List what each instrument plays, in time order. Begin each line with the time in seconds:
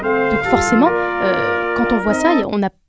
0.00 tuba A3, saxophone C4, trumpet C5 F5
0.44 tuba G3, saxophone F4, trumpet A4
0.67 tuba F3
0.84 tuba A#3, trumpet A#4 D5
2.02 tuba C4, saxophone D#4, trumpet D#5
2.24 trumpet A4